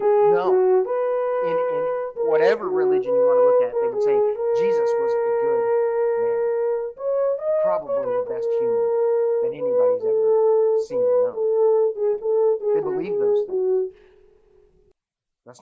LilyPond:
\new Staff \with { instrumentName = "horn" } { \time 4/4 \tempo 4 = 138 gis'4 fis'4 b'2~ | b'4 ais'4 fis'4 b'4~ | b'8 ais'8 gis'4 ais'2~ | ais'1 |
cis''4 dis''4 cis''8 b'8 ais'4~ | ais'2 b'4 a'4~ | a'4 b'4 a'4. gis'8 | a'4 gis'8 fis'8 gis'4 fis'4 | }